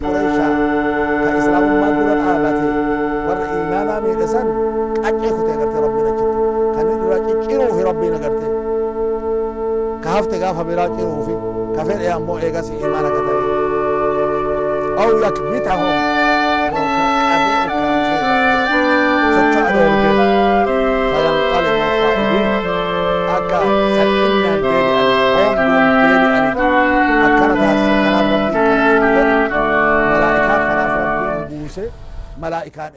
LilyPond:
<<
  \new Staff \with { instrumentName = "flute" } { \time 4/4 \tempo 4 = 61 fis''1 | e''1~ | e''1~ | e''4 d''2. |
fis''4 a''4 fis''4 g''4~ | g''8 f''8 e''2 d''4~ | d''4 e''2 fis''4 | e''2 d''2 | }
  \new Staff \with { instrumentName = "oboe" } { \time 4/4 a'1~ | a'1~ | a'1~ | a'1 |
d''4 e''4 d''2 | b'4 c''2. | b'4 c''4 g'4 fis'4 | b'4 a'8 g'8 fis'2 | }
  \new Staff \with { instrumentName = "clarinet" } { \time 4/4 d'1 | cis'1~ | cis'1~ | cis'4 fis'2. |
a'2. d'4 | g'2 a'2 | g'2 c'4 d'4~ | d'4 cis'4 a2 | }
  \new Staff \with { instrumentName = "bassoon" } { \time 4/4 d1 | a1~ | a2. a,4~ | a,4 d2. |
d'4 cis'4 d'8 c'8 b8 a8 | g4 c'8 b8 a8 g8 f4 | g4 c4 c'4 b8 a8 | g4 a4 d2 | }
>>